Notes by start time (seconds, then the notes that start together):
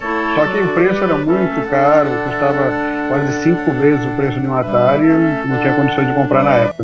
0.00 A3 E4 A4 C#5
0.41 F#3 F#4 D5
0.63 D3
0.84 G3 G4 B4
1.03 F#3
1.24 E3 C#4 A4 E5
1.49 A3
1.65 D3 D4 F#5
4.60 G3 B4 E5
5.02 A3 C#4 A4
5.45 D3 D4 F#5
6.29 G3 B4 D5